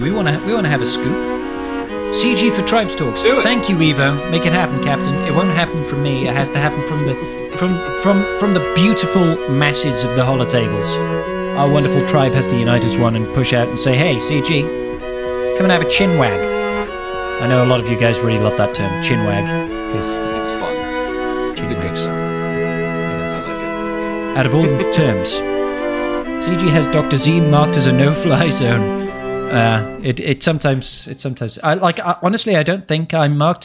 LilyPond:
<<
  \new Staff \with { instrumentName = "violin" } { \time 4/4 \tempo 4 = 64 fis'2 b'4 cis''4 | dis''4 cis''4 b'2 | fis''4 e''4 dis''4 cis''4~ | cis''2 b'2 |
dis''4 f''4 fis''4 dis''4 | gis''4 fis''2 e''4~ | e''2 c''4 d''4 | e''4 d''2 e''4 | }
  \new Staff \with { instrumentName = "violin" } { \time 4/4 dis'2 gis'4 fis'4~ | fis'1 | cis''2 b'2~ | b'4 ais'4 fis'2 |
b'2 cis''4 b'4~ | b'4 cis''4 b'8 fis'8 gis'4~ | gis'4 b'4 a'4 g'8 f'8 | e'4 a'4 g'2 | }
  \new Staff \with { instrumentName = "viola" } { \time 4/4 b4. cis'8 dis'4 cis'4~ | cis'8 b4 ais8 dis'2 | fis'2. gis'4 | fis'4. e'8 dis'2 |
fis'4 gis'4 fis'2 | e'2 dis'4 b4~ | b4 e'2 d'4 | c'2 b4 g4 | }
  \new Staff \with { instrumentName = "cello" } { \time 4/4 b,4 b8 ais8 gis4 ais4 | b4 fis4 b,2 | ais2 b4 e4 | fis4 fis,4 b,2 |
b4 ais8 gis8 ais4 b4 | e4 a4 b4 e4~ | e4 gis4 a4 b4 | c'4 f4 g4 c4 | }
>>